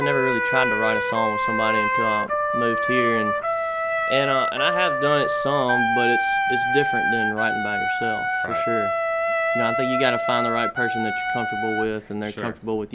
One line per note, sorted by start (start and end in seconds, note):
0.00 1.13 B4
1.14 2.27 C5
2.28 3.42 D5
3.42 4.55 E5
4.56 5.67 D5
5.67 7.36 G5
7.36 8.49 F#5
8.49 10.75 E5
10.75 11.88 F#5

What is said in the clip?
never really tried to write a song with somebody until I moved here, and and uh, and I have done it some, but it's it's different than writing by yourself for Right. sure. You know, I think you got to find the right person that you're comfortable with, and they're Sure. comfortable with